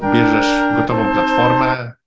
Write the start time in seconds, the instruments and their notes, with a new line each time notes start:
0.00 bassoon D4, clarinet D4, oboe A#4, flute G5
0.88 bassoon C4, clarinet D#4, oboe C5, flute A5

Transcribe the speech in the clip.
bierzesz gotową platformę,